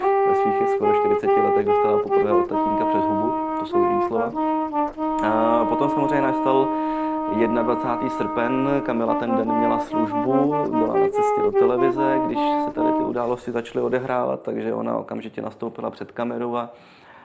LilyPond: \new Staff \with { instrumentName = "saxophone" } { \time 4/4 \tempo 4 = 146 g'2 gis'4 g'4 | gis'4 g'8 f'8 dis'2~ | dis'4 f'4 ais8 dis'4 d'8 | dis'1~ |
dis'1~ | dis'2 d'8 c'8 d'4 | dis'8 d'8 c'8 d'8 dis'8 g'8 gis'4 | g'8 f'8 dis'4 d'4 dis'4 | }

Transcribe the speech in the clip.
ve svých skoro 40 letech dostala poprvé od tatínka přes hubu. To jsou její slova. Potom samozřejmě nastal 21. srpen Kamila ten den měla službu, byla na cestě do televize, když se tady ty události začaly odehrávat, takže ona okamžitě nastoupila před kamerou a